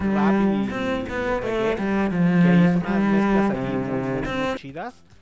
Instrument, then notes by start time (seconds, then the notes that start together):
cello
0.00 G3
0.70 C4
1.09 B3
1.42 A3
1.77 G3
2.10 F3
2.86 G3
3.53 C3
4.25 C4